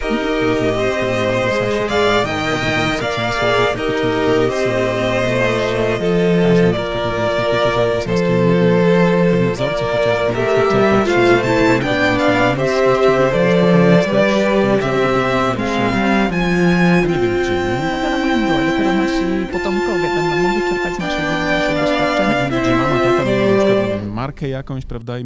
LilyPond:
<<
  \new Staff \with { instrumentName = "violin" } { \time 4/4 \tempo 4 = 80 dis''2~ dis''8 f''8 g''4 | f''4 dis''2.~ | dis''4 d''4.~ d''16 c''4~ c''16~ | c''8. d''4 e''4 f''8 a''8 g''16~ |
g''16 f''8 e''4 d''2 e''16~ | e''8. f''4 gis''4 g''4~ g''16~ | g''2 a''2 | g''4 f''4 e''4 d''4 | }
  \new Staff \with { instrumentName = "violin" } { \time 4/4 ais'4 c''4. d''8 dis''4 | d''4 ais'4 c''2 | a'4 ais'4.~ ais'16 a'4~ a'16~ | a'8. ais'2 c''4 d''16~ |
d''8. c''2 b'4 c''16~ | c''1~ | c''1 | d''2 c''2 | }
  \new Staff \with { instrumentName = "viola" } { \time 4/4 g'2 gis'4 ais'4~ | ais'8 gis'8 g'2 f'4~ | f'1~ | f'4.~ f'16 g'4 f'8 e'8 d'16~ |
d'8. g'4 a'4 g'4~ g'16~ | g'8. c'4 f'2 e'16~ | e'2 f'2 | d'2 e'8 f'8 g'4 | }
  \new Staff \with { instrumentName = "cello" } { \time 4/4 dis'4 c'4 gis4 dis4 | ais4 dis'4 c'4 a4 | f4 ais4.~ ais16 f4~ f16~ | f8. ais4 a8 g8 a4 b16~ |
b8. c'4 f4 g4 c'16~ | c'8. gis8 g8 f4 c'4~ c'16~ | c'2 f'2 | b2 c'4 g4 | }
>>